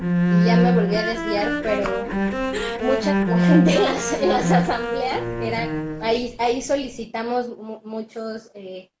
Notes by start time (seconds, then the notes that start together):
0.00 F3
0.94 F4
1.15 E4
1.40 D4
1.66 C4
1.82 A#3
2.12 G3
2.32 C4
2.56 A#3
2.79 A3
3.03 G3
3.25 F3
3.74 C4
3.97 A#3
4.18 G#3
4.42 F3
4.65 A#3
5.13 A#2
5.56 D#3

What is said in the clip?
y ya me volví a desviar, pero mucha la gente en las, en las asambleas, que era Ahí, ahí solicitamos muchas eh,